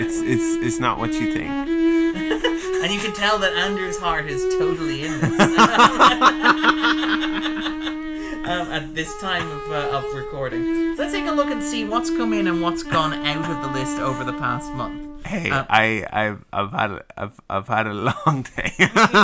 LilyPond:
\new Staff \with { instrumentName = "viola" } { \time 4/4 \tempo 4 = 126 e'2 dis'4 cis'8 e'8~ | e'8 dis'8 e'8 fis'8 gis'2~ | gis'4 fis'4 e'8 dis'8 e'4 | dis'1~ |
dis'2. gis'4~ | gis'2 e'4 d'4~ | d'4 e'2 d'4~ | d'1 | }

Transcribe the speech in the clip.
It's it's it's not what you think. and you can tell that Andrew's heart is totally in this. um, at this time of, uh, of recording. So let's take a look and see what's come in and what's gone out of the list over the past month. Hey, Uh, I I've I've had a, I've I've had a long day.